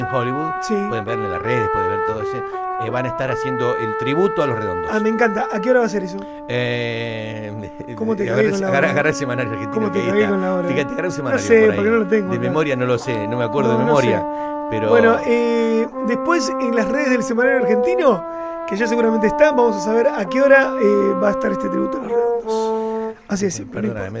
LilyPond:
\new Staff \with { instrumentName = "trombone" } { \time 4/4 \tempo 4 = 83 fis'4. g'8 a'4 g'8 fis'8 | e'8 a'2.~ a'8 | d'1 | cis'1~ |
cis'2 d'2~ | d'2 c'2 | b4 e'4 d'2 | c'2~ c'8 ais8 a4 | }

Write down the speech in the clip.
en Hollywood. Pueden ver en las redes, pueden ver todo ese. Eh, van a estar haciendo el tributo a los redondos. Ah, me encanta. ¿A qué hora va a ser eso? Eh, ¿Cómo te cagué con la hora? Agarra el semanario argentino. ¿Cómo te cagué con la hora? Fíjate, agarra un semanario No sé, por porque no lo tengo. De memoria no lo sé, no me acuerdo no, de memoria. Pero... Bueno, eh, después en las redes del semanario argentino que ya seguramente está. Vamos a saber a qué hora eh, va a estar este tributo a los redondos. Así es simple. Perdona, me